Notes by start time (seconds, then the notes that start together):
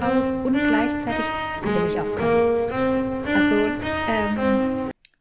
0.00 C4
0.53 D4
1.08 D#4
1.64 G#3
2.19 A#3
2.70 C4
3.25 D4
3.82 D#4
4.36 C4